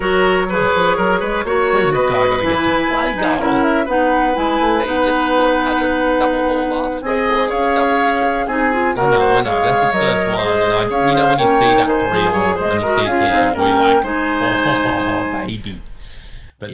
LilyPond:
<<
  \new Staff \with { instrumentName = "flute" } { \time 4/4 \tempo 4 = 124 cis''1 | dis''4 gis''2 fis''8 e''8 | fis''4 gis''4 fis''2~ | fis''2~ fis''8 gis''4 f''8~ |
f''4. gis''4 fis''4 f''8~ | f''8 dis''2 f''4 g''8~ | g''8 gis''4. dis''4 f''4 | g''4 gis''2. | }
  \new Staff \with { instrumentName = "oboe" } { \time 4/4 ais'4 b'4 ais'8 b'8 cis''4 | b'2. ais'4 | b'1~ | b'2~ b'8 dis''4 cis''8~ |
cis''4. gis'4 ais'8 c''8 cis''8~ | cis''4. c''4 cis''8 c''8 cis''8~ | cis''8 c''4 cis''8 c''8 ais'8 gis'4 | ais'4 c''2. | }
  \new Staff \with { instrumentName = "clarinet" } { \time 4/4 fis'4 gis'2 fis'4~ | fis'4 e'4. dis'8 e'4 | dis'4 e'4 dis'2~ | dis'2~ dis'8 gis'4.~ |
gis'4. dis'8 f'8 fis'4 gis'8~ | gis'8 ais'4 gis'2 cis'8 | dis'4 gis'4. fis'8 f'8 dis'8 | cis'4 dis'2. | }
  \new Staff \with { instrumentName = "bassoon" } { \time 4/4 fis4. f8 fis8 gis8 ais4 | b4 e4 e'8 dis'8 cis'4 | b4 gis8 a8 b2~ | b2~ b8 c'4 cis'8~ |
cis'4. c'4 ais4 gis8~ | gis8 fis4 gis4 cis'4 ais8~ | ais8 dis8 f8 fis8 gis4 cis'8 c'8 | ais4 gis2. | }
>>